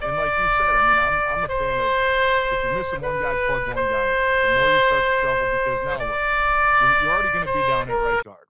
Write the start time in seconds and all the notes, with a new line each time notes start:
0.00 D5
1.48 C5
3.02 B4
3.75 C5
5.98 D5
7.46 C5
7.88 A#4